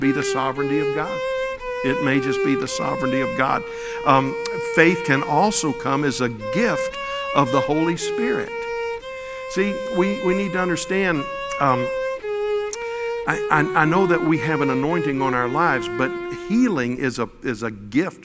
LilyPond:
\new Staff \with { instrumentName = "violin" } { \time 4/4 \tempo 4 = 113 g'4 gis'4 c''4 b'4 | g'4 c''4. ais'4.~ | ais'1 | c''4 cis''4 c''8 ais'8 gis'4 |
ais'4 c''2.~ | c''4 cis''4 c''4 gis'4 | ais'4 gis'8 fis'8 f'4 ais'4 | gis'8 fis'8 f'2. | }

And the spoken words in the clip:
be the sovereignty of God. It may just be the sovereignty of God. Um, faith can also come as a gift of the Holy Spirit. See, we, we need to understand. Um, I, I, I know that we have an anointing on our lives, but healing is a, is a gift